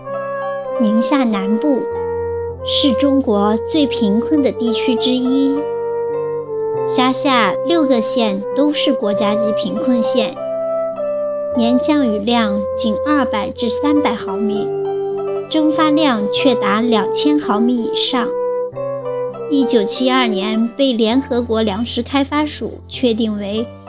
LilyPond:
\new Staff \with { instrumentName = "horn" } { \time 4/4 \tempo 4 = 93 cis''4 c''4 ais'2 | c''4 ais'2 a'4 | ais'2 a'4 c''4~ | c''4 b'8 c''8 d''4 c''4 |
e''4 d''2 c''4~ | c''4 b'4 g'2 | c''4 b'4 a'4 g'8 a'8 | b'4 cis''8 b'8 ais'4 fis'4 | }